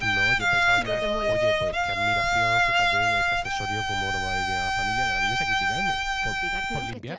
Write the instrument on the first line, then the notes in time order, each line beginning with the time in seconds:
violin
0.00 G5
0.40 F5
0.85 D#5
1.72 F5
3.44 G5